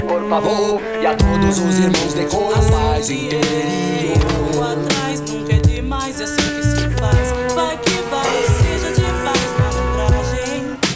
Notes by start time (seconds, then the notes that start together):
0.00 G#3
0.81 A3
1.17 G3
1.55 F#3
1.96 D3
2.31 A3
3.07 D3
6.13 D4
6.93 B3
7.70 A#3
8.48 B3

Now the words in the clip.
por favor. E a todos os irmãos de cor, paz Assim é, eu vou interior. atrás, nunca é demais, é assim que se faz, vai que vai. Seja de paz, malandragem,